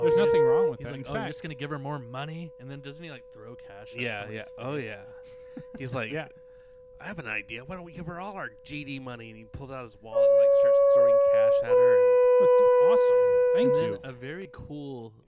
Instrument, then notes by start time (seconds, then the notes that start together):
horn
0.00 A#4
0.75 B4
10.12 C#5
11.67 B4